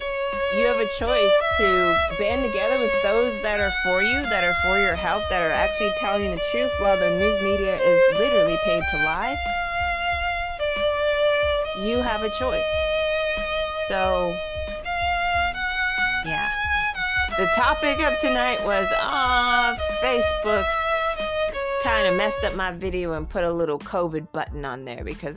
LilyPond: \new Staff \with { instrumentName = "violin" } { \time 4/4 \tempo 4 = 85 cis''4. d''8 e''4 cis''4~ | cis''4 fis''4 f''4 dis''4~ | dis''4 d''2 c''8 d''8 | dis''8 g''8 f''2 d''4~ |
d''8 dis''2.~ dis''8~ | dis''4 f''4 fis''4 gis''4 | fis''8 e''8 dis''4. e''8 fis''4 | dis''4 e''4 dis''8 cis''4. | }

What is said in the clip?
You have a choice to band together with those that are for you, that are for your health, that are actually telling the truth while the news media is literally paid to lie. You have a choice. So, yeah. The topic of tonight was ah, Facebook's kind of messed up my video and put a little COVID button on there because